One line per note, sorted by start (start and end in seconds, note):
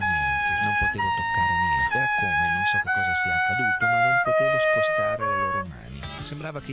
0.00 0.94 G#5
0.97 1.90 A#5
1.90 2.84 G#5
2.86 3.80 F#5
3.80 4.25 F5
4.25 5.19 D#5
5.19 5.66 C#5